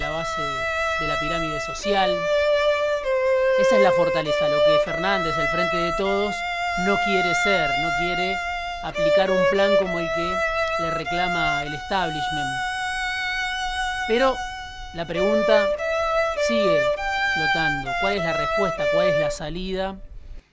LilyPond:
\new Staff \with { instrumentName = "violin" } { \time 4/4 \tempo 4 = 99 e''2. d''4~ | d''4 c''2 d''4 | e''2 f''2~ | f''2~ f''8. d''8 cis''8 d''16~ |
d''16 e''2 f''4 fis''8.~ | fis''1~ | fis''4 d''4 e''4 d''4 | g''4. f''8 e''4 d''4 | }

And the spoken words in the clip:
la base de la pirámide social. Esa es la fortaleza, lo que Fernández, el frente de todos, no quiere ser, no quiere aplicar un plan como el que le reclama el establishment. Pero la pregunta sigue flotando. ¿Cuál es la respuesta? ¿Cuál es la salida